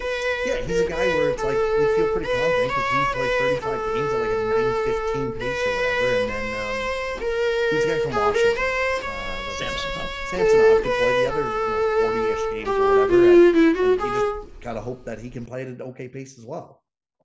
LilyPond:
\new Staff \with { instrumentName = "viola" } { \time 4/4 \tempo 4 = 133 b'4. ais'8 b'4 a'4~ | a'4 b'4 cis''4 b'4 | a'1 | b'2 c''2 |
ais'2 gis'8 ais'8 c''4 | cis''2. a'4 | b'4 a'2. | g'4 f'4 e'8 fis'8 gis'4 | }